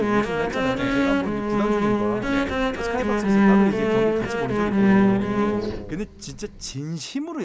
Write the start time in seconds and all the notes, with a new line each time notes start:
0.00 G#3
0.24 A#3
0.53 C4
0.77 C#4
1.24 G#3
2.22 C#4
2.49 C4
2.75 A#3
3.01 G#3
3.23 G3
3.71 A3
4.25 A#3
4.49 G#3
4.72 G3
5.20 G#3